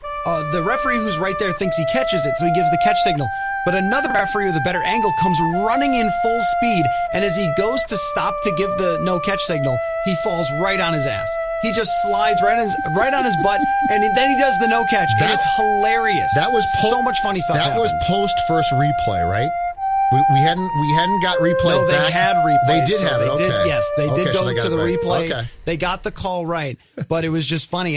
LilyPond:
\new Staff \with { instrumentName = "flute" } { \time 4/4 \tempo 4 = 76 d''2 e''4 f''4 | g''2 a''4 f''4~ | f''4 e''4 d''2 | e''2. f''4 |
g''1~ | g''2 f''2~ | f''4 g''4 ais''4 c''4 | f''4 d''2 ais'4 | }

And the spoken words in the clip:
uh, the referee who's right there thinks he catches it, so he gives the catch signal. But another referee with a better angle comes running in full speed, and as he goes to stop to give the no catch signal, he falls right on his ass. He just slides right on his right on his butt, and then he does the no catch, and That- it's hilarious. That was po- so much funny stuff. That was post first replay, right? We, we hadn't we hadn't got replay. No, they back. had replay. They did so have they it. Did, Okay. yes, they Okay, did so go they to the replay. Okay. They got the call right, but it was just funny.